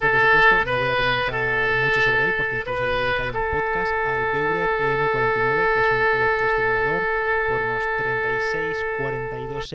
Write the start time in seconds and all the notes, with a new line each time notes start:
0.00 A4
0.65 B4
1.32 A4
2.65 B4
3.33 A4